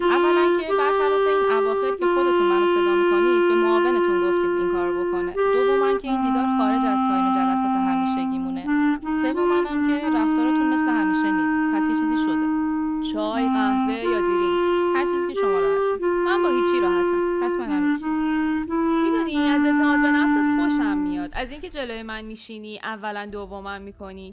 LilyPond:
\new Staff \with { instrumentName = "clarinet" } { \time 4/4 \tempo 4 = 90 f'4 g'2 f'4~ | f'1 | g'4 c'2.~ | c'4 d'8 dis'8 f'8 d'8 dis'4~ |
dis'1 | c'4 f'2 g'4 | f'2~ f'8 d'8 dis'4 | e'4 d'2. | }